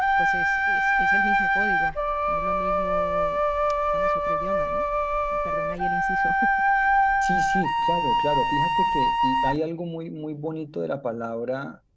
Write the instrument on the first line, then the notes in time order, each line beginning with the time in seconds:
flute
0.00 G5
1.94 D5
5.77 G5
7.62 A#5